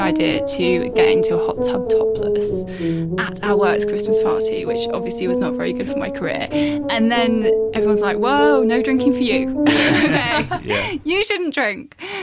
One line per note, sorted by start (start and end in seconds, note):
0.00 0.31 D#4
0.32 0.61 C#4
0.61 0.92 B3
0.93 1.55 A3
1.57 1.86 B3
1.86 2.17 A3
2.17 2.48 G#3
2.50 2.79 F#3
2.79 3.10 E3
3.10 3.41 F#3
3.43 4.05 G#3
4.05 4.66 A3
4.66 5.25 A#3
5.25 5.86 B3
5.86 6.48 C#4
6.51 6.81 D4
6.81 7.12 C#4
7.14 7.41 B3
7.41 7.72 A3
7.75 8.36 G#3
8.36 8.97 A3
8.97 9.28 B3
9.30 9.55 C4
9.55 10.17 D4